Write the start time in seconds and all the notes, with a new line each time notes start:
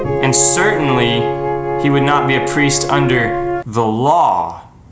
0.00 C#3 F4 G#4 C#5
2.89 F4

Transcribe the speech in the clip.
And certainly he would not be a priest under the law